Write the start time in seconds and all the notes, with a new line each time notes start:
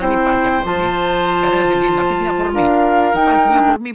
0.00 C4 E4 C5 G5
0.63 F3 F4 A5
2.52 D4 A#4 F5
3.12 D#4 G5
3.47 D4